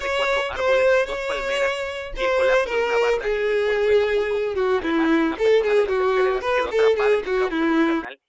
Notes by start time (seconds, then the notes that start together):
0.00 C#5
0.56 C5
1.05 C#5
2.16 C5
2.66 A#4
3.22 G#4
4.55 F#4
4.82 E4
5.38 A4
5.63 G#4
5.88 F#4
6.41 B4
6.71 A4
6.96 G#4
7.26 F#4
7.50 E4